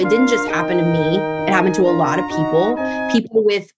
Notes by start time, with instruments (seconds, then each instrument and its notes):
0.00 tuba D4, trombone F4, horn A#4, trumpet F5
0.45 tuba D#4, trombone D#4, trumpet G5
0.92 tuba D#3
1.38 tuba D#4
1.60 trumpet G#5
1.82 tuba D4, trombone F4, trumpet A#5
2.28 tuba D#4, trombone F#4, horn D#5
2.73 tuba C4, trombone D#4, trumpet G#5